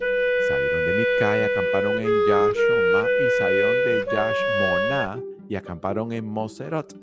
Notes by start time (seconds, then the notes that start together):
0.00 B4
2.02 G#4
2.54 A#4
3.02 B4
4.05 C#5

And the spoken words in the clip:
Salieron de Mitka y acamparon en Yashoma y salieron de Yashmona y acamparon en Moserot.